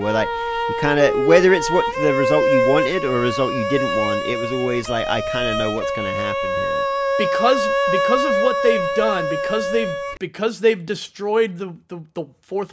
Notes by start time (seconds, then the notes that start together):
0.00 A#4
0.96 G#4
1.46 A#4
1.93 C5
2.90 C#5
4.85 D#5
5.80 C#5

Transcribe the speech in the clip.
Where like you kind of whether it's what the result you wanted or a result you didn't want, it was always like I kind of know what's going to happen here. because because of what they've done, because they've because they've destroyed the, the, the fourth